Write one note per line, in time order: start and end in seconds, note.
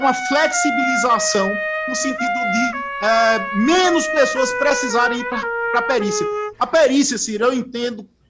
0.00 0.52 F#5
0.52 1.07 F5
1.08 2.17 D#5
2.18 2.72 F5
2.72 3.81 C#5
3.83 4.36 D#5
4.36 4.89 B4
4.89 5.17 A#4
5.18 5.31 B4
5.31 5.42 C#5
5.42 5.97 A#4
5.99 6.54 G#4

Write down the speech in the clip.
uma flexibilização no sentido de é, menos pessoas precisarem ir para a perícia. A perícia, Ciro, eu entendo